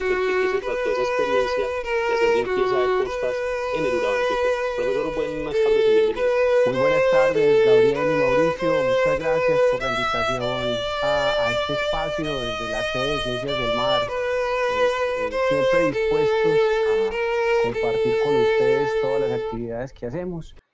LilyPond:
\new Staff \with { instrumentName = "violin" } { \time 4/4 \tempo 4 = 98 fis'4 b'2 ais'4 | fis'4 b'2.~ | b'4 a'4 b'4 c''4 | a'4 b'4 c''4 b'4 |
e''4 d''2. | dis''2 d''4 b'4~ | b'4 c''4 a'2 | ais'4 a'2. | }